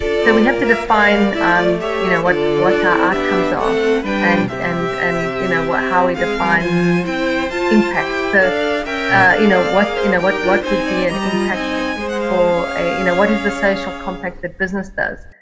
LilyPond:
<<
  \new Staff \with { instrumentName = "violin" } { \time 4/4 \tempo 4 = 134 d''4. e''8 f''4 e''8 d''8 | e''4 d''2 e''4 | fis''4 g''4 e''2~ | e''4.~ e''16 f''4 gis''4 g''16~ |
g''8. a''4 g''4 f''4 g''16~ | g''8. f''2 g''4 gis''16~ | gis''8. ais''4 gis''4~ gis''16 fis''16 f''8.~ | f''1 | }
  \new Staff \with { instrumentName = "violin" } { \time 4/4 a'4 ais'4 d''2 | cis''4 a'2 g'4 | a'4 b'4 g'2~ | g'4.~ g'16 gis'8 ais'8 c''4~ c''16~ |
c''2~ c''8. d''4 e''16~ | e''8. d''4. c''8 ais'4 c''16~ | c''16 d''8 dis''2 c''4~ c''16 | cis''1 | }
  \new Staff \with { instrumentName = "viola" } { \time 4/4 f'2 ais'4 e'8 f'8 | g'4 f'4. e'8 d'4 | c'4 d'4 c'2~ | c'2~ c'8. f'4 e'16~ |
e'8. f'4 g'4 a'4 ais'16~ | ais'8. a'4 gis'4 g'8 f'8 dis'16~ | dis'8. g'8 f'8 dis'4 gis'4~ gis'16~ | gis'1 | }
  \new Staff \with { instrumentName = "cello" } { \time 4/4 d'8 c'8 ais4 a8 g8 a4~ | a4 d4 d'8 c'8 b4 | a4 g4 c2~ | c8. c'4 gis8 g8 f4 c'16~ |
c'8. f'4 e'4 d'4 cis'16~ | cis'8. d'8 c'8 ais4 dis'8 d'8 c'16~ | c'8. g4 c'4 gis4~ gis16 | cis'1 | }
>>